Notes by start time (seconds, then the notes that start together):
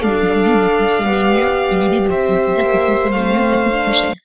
0.00 D4 A4 D5 F5
1.03 B3 G4
2.09 C4 C5 E5
2.61 A#3
3.11 A3 C4 F5
3.68 D4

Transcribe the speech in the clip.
et l'envie de consommer mieux et l'idée de, se dire que consommer mieux, ça coûte plus cher.